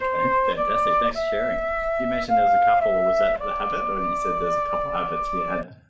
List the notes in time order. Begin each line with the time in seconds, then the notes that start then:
0.00 C5
0.56 D5
1.14 E5
2.27 F5
2.80 E5
3.39 D5